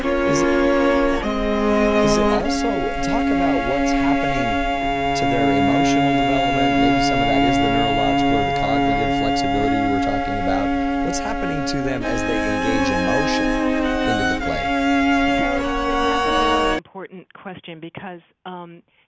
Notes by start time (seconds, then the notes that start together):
0.00 A#3 C#4 F4 C#5
1.22 G#3 C4 G#4 D#5
2.40 C#4 F5
4.81 C#3
9.63 C#4
12.00 C4 D#4 G#5
12.62 C#4
12.91 D#4
13.84 F#5
14.39 C#4 F5
15.58 A#3 C#5 F#5
16.25 D#4